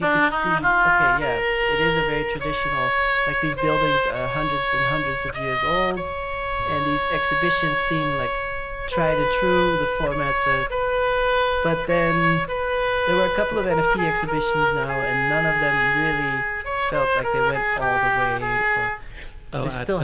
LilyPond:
\new Staff \with { instrumentName = "oboe" } { \time 4/4 \tempo 4 = 101 d'8 dis'8 f'4 ais'2 | cis''2 c''4 cis''4~ | cis''4 dis''4 cis''2~ | cis''2. b'4~ |
b'4 cis''4 b'2 | cis''4 b'2 ais'8 gis'8 | ais'4 gis'2. | cis''8 c''8 ais'8 gis'8 g'4 gis'4 | }